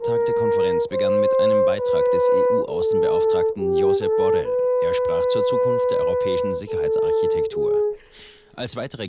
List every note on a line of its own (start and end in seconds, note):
0.00 0.88 A#4
0.90 1.77 C5
1.77 2.66 B4
2.67 3.55 A4
3.57 3.99 G4
3.99 4.44 A4
4.44 6.65 B4
6.67 7.51 A4
7.51 7.95 G#4